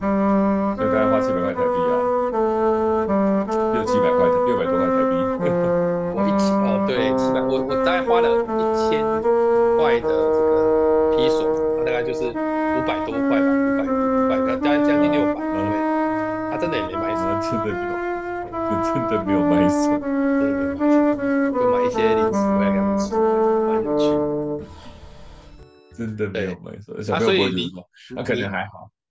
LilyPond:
\new Staff \with { instrumentName = "bassoon" } { \time 4/4 \tempo 4 = 78 g4 c'4 b4 a4 | g8 a8 b4 c'4 f4 | g4 c4 c'8 ais8 a4 | ais4 dis2. |
dis'4 cis'4 c'4 d'4 | dis'2 e'4 f'4 | e'4 d'4 cis'4 d'8 cis'8 | b8 a8 g4 a4 d4 | }